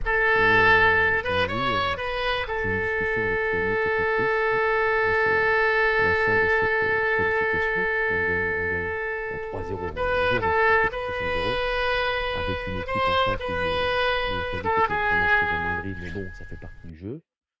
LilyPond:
\new Staff \with { instrumentName = "oboe" } { \time 4/4 \tempo 4 = 121 a'2~ a'8 b'8 cis''4 | b'4 a'2.~ | a'1~ | a'1~ |
a'1 | b'4 a'4 b'2~ | b'2 c''4 b'4~ | b'4. a'8 gis'2 | }